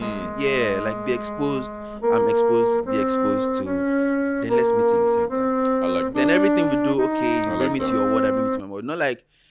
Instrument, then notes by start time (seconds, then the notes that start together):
bassoon
0.00 G#3
2.01 A#3
2.85 C4
3.64 C#4
4.48 A#3
5.28 C4
6.13 D4
6.97 D#4
7.77 C4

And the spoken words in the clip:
Hmm. Yeah, like be exposed. I'm exposed. Be exposed to. Then let's meet in the center. I like that. then everything we do okay you I bring like me that. to your word i bring you to my word not like